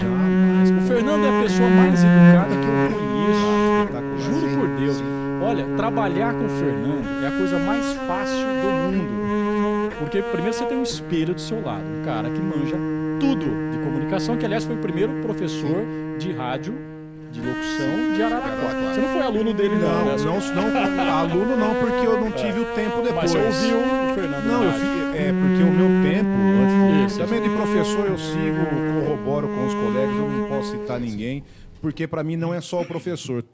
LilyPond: \new Staff \with { instrumentName = "cello" } { \time 4/4 \tempo 4 = 62 fis4 gis8 fis8 f8 cis8 gis4 | cis2.~ cis16 cis'8.~ | cis'16 c'4 gis4 ais4 dis8.~ | dis1~ |
dis2 dis'4 c'4 | gis4 cis'4 b4 ais4 | c'4 cis'4 fis4 g4 | gis4 dis4 gis2 | }